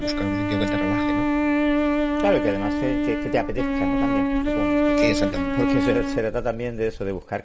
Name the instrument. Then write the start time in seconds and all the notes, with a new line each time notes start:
viola
0.00 D4
3.57 C#4
4.44 D4
5.34 C#4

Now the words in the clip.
buscar un sitio que te relaje, ¿no? Claro, y que además te, que, te apetezca, ¿no? También, supongo. Porque, sí, exactamente. Porque se, trata también de eso, de buscar